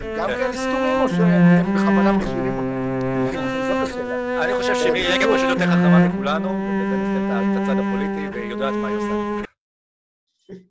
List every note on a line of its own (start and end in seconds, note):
0.01 0.29 A3
0.29 0.55 B3
0.55 1.10 C4
1.10 1.64 F3
1.64 2.19 G3
2.24 3.34 C3
3.34 3.89 C4
3.89 5.01 B3
5.03 5.57 C4
5.57 6.10 F3
6.10 8.32 G3
8.32 9.43 G#3